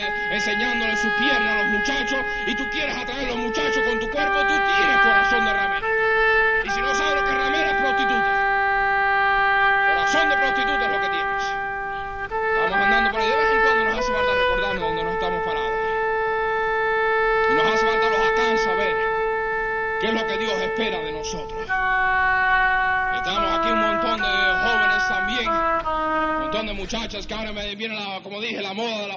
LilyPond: \new Staff \with { instrumentName = "oboe" } { \time 4/4 \tempo 4 = 72 gis'1 | a'4 g'2 a'4 | g'1~ | g'2~ g'8. a'8 g'8 a'16~ |
a'8. b'4 a'2~ a'16~ | a'1~ | a'2 fis'2 | e'4 fis'4. e'8 dis'4 | }